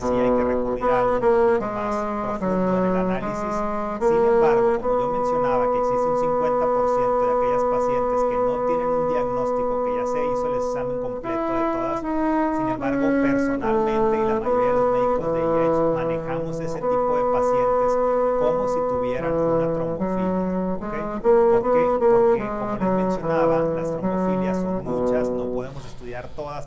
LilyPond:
\new Staff \with { instrumentName = "bassoon" } { \time 4/4 \tempo 4 = 75 b,4 b8 ais8 gis4 fis4 | gis4 ais4 b2~ | b1~ | b2 e'4 dis'4 |
cis'4 a4 b4 e4~ | e4 b2. | e4 fis4 gis8 ais8 b8 ais8 | gis8 fis8 e4 fis4 b,4 | }